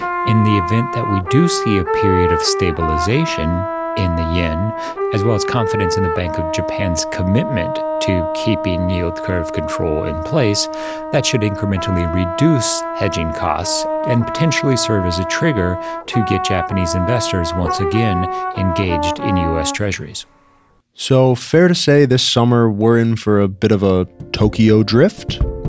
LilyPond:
\new Staff \with { instrumentName = "trombone" } { \time 4/4 \tempo 4 = 97 f'2 g'4 a'4 | g'8 f'8 e'2. | g'4 a'4 dis'2~ | dis'1~ |
dis'2. e'4~ | e'2 dis'4 e'4~ | e'2 fis'4 e'4~ | e'8 fis'16 g'16 fis'4 e'8 d'8 cis'4 | }